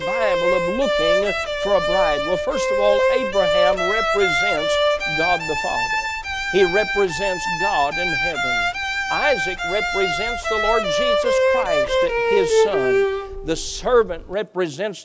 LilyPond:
\new Staff \with { instrumentName = "violin" } { \time 4/4 \tempo 4 = 144 c''2 d''4 e''8 d''8~ | d''2 c''2 | d''4 e''4 f''4 d''4 | g''4 a''2 g''4~ |
g''4 a''2 g''4 | f''4 g''2 f''4~ | f''4 e''4 d''4 c''4 | d''8 c''8 ais'4 a'8 g'4. | }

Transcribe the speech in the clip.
Bible of looking for a bride? Well, first of all, Abraham represents God the Father, he represents God in heaven. Isaac represents the Lord Jesus Christ, his son. The servant represents